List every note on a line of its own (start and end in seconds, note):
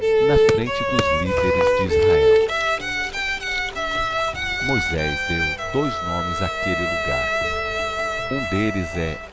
0.00 0.62 A4
0.66 1.25 C#5
1.25 1.86 B4
1.89 2.48 A4
2.48 2.79 E5
2.80 3.11 F#5
3.13 3.40 G5
3.40 3.71 F#5
3.75 4.34 E5
4.34 4.96 F#5
4.97 5.57 G5
5.57 9.28 E5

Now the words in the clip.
na frente dos líderes de Israel. Moisés deu dois nomes àquele lugar. Um deles é